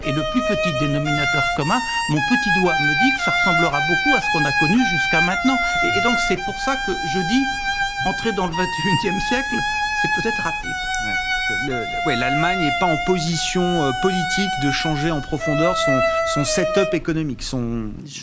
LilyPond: \new Staff \with { instrumentName = "violin" } { \time 4/4 \tempo 4 = 113 dis''2 f''4 ais''4 | gis''4 g''4 f''4 g''4 | gis''4 g''4 f''2 | g''1 |
ais''4 gis''2. | fis''2 f''2~ | f''4 fis''2.~ | fis''4 e''2 dis''4 | }